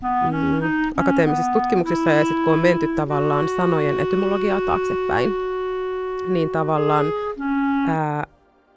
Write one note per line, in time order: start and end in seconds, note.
0.02 0.31 B3
0.31 0.60 C#4
0.60 0.90 D#4
0.95 1.24 C#4
1.24 1.83 B3
1.83 3.05 E4
3.06 6.73 F#4
6.74 7.35 G#4
7.36 7.96 C#4